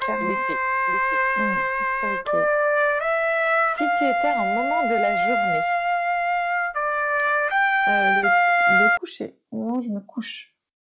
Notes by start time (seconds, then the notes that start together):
0.00 C5
2.26 D5
3.00 E5
3.76 F5
6.74 D5
7.50 G5
8.23 F5